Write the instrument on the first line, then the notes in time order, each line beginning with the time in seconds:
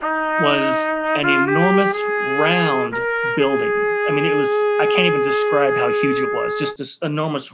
trumpet
0.02 D#4
1.23 F4
1.46 G4
1.93 G#4
2.91 A#4
3.39 G#4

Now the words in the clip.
was an enormous round building. I mean it was i can't even describe how huge it was just this enormous